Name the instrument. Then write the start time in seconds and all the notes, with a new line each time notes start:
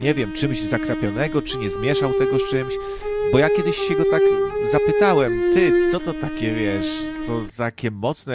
viola
0.01 D#4
1.49 G4
3.00 G#4
3.76 G4
4.50 G#4
5.25 F4
5.98 D#4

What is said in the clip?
nie wiem, czymś zakrapionego, czy nie zmieszał tego z czymś, bo ja kiedyś się go tak zapytałem, ty, co to takie, wiesz, to takie mocne,